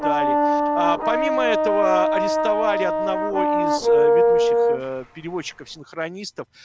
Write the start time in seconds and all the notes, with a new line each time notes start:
0.00 D4
1.01 D#4
3.33 D4
3.81 A#3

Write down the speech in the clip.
дали. А, Помимо этого, арестовали одного из э, ведущих переводчиков-синхронистов